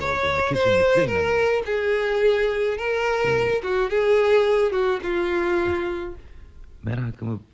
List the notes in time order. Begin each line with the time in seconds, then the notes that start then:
0.00 C#5
0.54 C5
1.06 A#4
1.65 G#4
2.77 A#4
3.63 F#4
3.89 G#4
4.72 F#4
5.02 F4